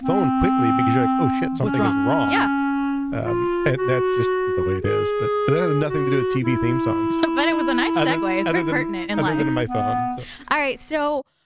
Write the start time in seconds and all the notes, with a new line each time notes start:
0.00 C4
1.61 C#4
3.22 F4
3.74 F#4
4.81 G#4
5.86 F#4
6.41 E4
9.09 D#4
9.66 B3